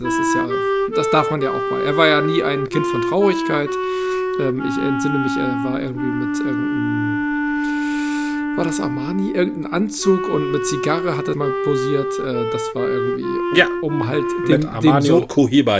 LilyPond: \new Staff \with { instrumentName = "clarinet" } { \time 4/4 \tempo 4 = 132 e'4 g'4 a'4 g'4~ | g'2 f'4 e'4 | fis'2 cis'2~ | cis'4 d'2.~ |
d'1~ | d'2 fis'2~ | fis'4 g'2 a'4 | g'4 f'4. e'8 f'4 | }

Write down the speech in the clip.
Das ist ja, das darf man ja auch mal. Er war ja nie ein Kind von Traurigkeit. Ähm, ich entsinne mich, er war irgendwie mit irgendeinem war das Armani, irgendein Anzug und mit Zigarre hat er mal posiert. Äh, das war irgendwie, um, ja, um halt dem, mit Armani dem so und Cohiba,